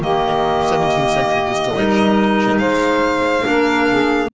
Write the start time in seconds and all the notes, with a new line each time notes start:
0.00 D#3 A#3 G4 D#5
1.73 G3 D#4 A#4
2.58 G#3 C5 F5
3.42 A#3 D4 A#4
3.87 G#4